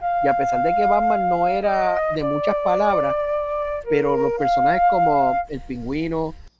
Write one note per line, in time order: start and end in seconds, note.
0.00 1.62 F5
1.62 2.16 D#5
2.19 3.82 D5
3.84 4.37 A#4
4.37 5.46 F5